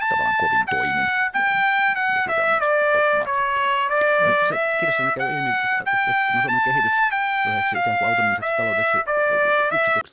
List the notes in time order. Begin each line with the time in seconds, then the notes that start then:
0.00 A5
0.66 F#5
1.33 G5
1.95 F#5
2.28 E5
2.60 D5
3.25 C#5
3.89 D5
4.51 E5
5.18 F#5
5.85 G5
6.48 A5
7.11 G5
7.74 F5
8.41 E5
9.06 D5
9.71 E5